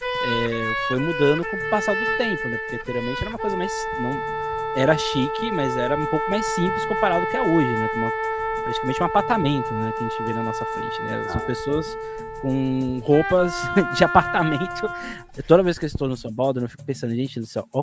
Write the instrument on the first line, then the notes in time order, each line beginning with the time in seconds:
oboe
0.01 B4
0.50 C#5
0.97 B4
1.41 A4
2.86 B4
3.37 A4
13.10 G4
13.36 F4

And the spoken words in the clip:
é, foi mudando com o passar do tempo, né? Porque anteriormente era uma coisa mais. não Era chique, mas era um pouco mais simples comparado ao que é hoje, né? Uma, praticamente um apartamento, né, que a gente vê na nossa frente, né? São ah. pessoas com roupas de apartamento. Toda vez que eu estou no São Paulo, eu fico pensando, gente do céu, ó